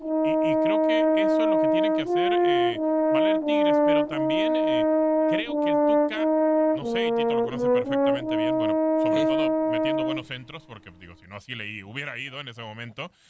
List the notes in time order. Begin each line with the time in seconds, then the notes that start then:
0.00 D#4
2.04 F4
2.72 D#4
3.41 D4
4.07 D#4
5.47 D4
6.11 D#4
6.81 A#3
7.51 B3
7.83 C#4
8.17 D#4